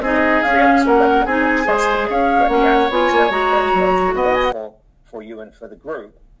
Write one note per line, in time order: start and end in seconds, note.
0.00 0.41 C4
0.00 0.45 D#4
0.00 0.85 G#4
0.00 0.42 D#5
0.42 0.86 C#4
0.42 1.27 C#4
0.42 0.83 F5
0.86 1.25 A#3
0.86 1.25 A#4
0.86 1.26 F#5
1.25 1.66 C4
1.25 1.64 D#4
1.25 1.66 G#4
1.25 2.08 G#5
1.64 2.08 G#3
1.64 2.46 G#4
1.64 2.07 C5
2.09 2.48 C#4
2.09 4.15 C#5
2.09 2.48 F5
2.48 2.89 A#3
2.48 2.90 C#4
2.48 2.89 F#5
2.89 3.10 B3
2.89 3.30 F4
2.89 3.31 G#5
3.12 3.29 A#3
3.29 3.71 G#3
3.29 4.52 F#4
3.29 4.13 A#5
3.73 4.13 F#3
4.13 4.52 B3
4.13 4.52 D#5
4.13 4.34 F#5
4.34 4.43 G#5
4.43 4.52 F#5